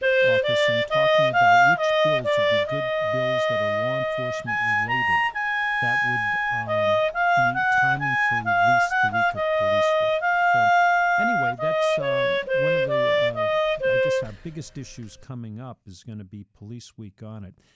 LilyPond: \new Staff \with { instrumentName = "clarinet" } { \time 4/4 \tempo 4 = 135 c''4 d''4 dis''4 f''4 | dis''4 d''4 dis''2~ | dis''2 gis''4 ais''4 | gis''2. dis''4 |
f''4 fis''4 gis''4 f''4 | fis''8 f''8 dis''2 f''4~ | f''2 dis''4 cis''4 | c''4 d''4 dis''4 c''4 | }